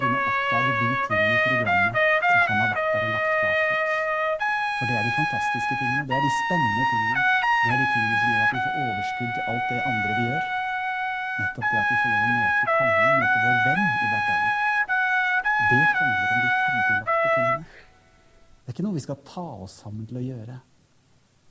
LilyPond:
\new Staff \with { instrumentName = "trumpet" } { \time 4/4 \tempo 4 = 109 cis''2 dis''4 f''8 dis''8 | f''8 fis''8 dis''2. | gis''2. ais''4~ | ais''4 fis''8 ais''8 gis''4. fis''8~ |
fis''1~ | fis''4 gis''2 e''4 | fis''4 gis''2 fis''4 | gis''4 fis''2 e''4 | }